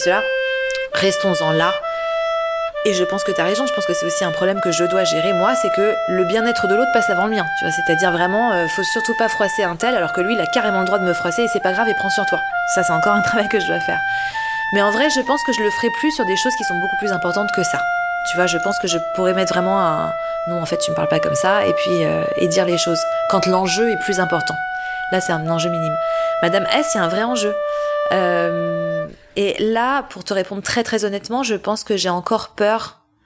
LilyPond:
\new Staff \with { instrumentName = "clarinet" } { \time 4/4 \tempo 4 = 66 c''4 d''4 e''4 d''4~ | d''4 e''2 f''4 | g''4 a''4.~ a''16 f''4~ f''16~ | f''8. g''4 f''4 g''4 a''16~ |
a''8. ais''4 a''8 g''8 f''4~ f''16~ | f''8. e''2 d''4~ d''16~ | d''4 e''4 fis''2 | e''2 d''2 | }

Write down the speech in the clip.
cela restons-en là. Et je pense que tu as raison, je pense que c'est aussi un problème que je dois gérer moi, c'est que le bien-être de l'autre passe avant le mien, tu vois, c'est-à-dire vraiment euh, faut surtout pas froisser un tel alors que lui il a carrément le droit de me froisser et c'est pas grave et prends sur toi. Ça c'est encore un travail que je dois faire. Mais en vrai, je pense que je le ferai plus sur des choses qui sont beaucoup plus importantes que ça. Tu vois, je pense que je pourrais mettre vraiment un non en fait, tu me parles pas comme ça et puis euh, et dire les choses quand l'enjeu est plus important. Là, c'est un enjeu minime. Madame S, il y a un vrai enjeu. Euh, et là, pour te répondre très très honnêtement, je pense que j'ai encore peur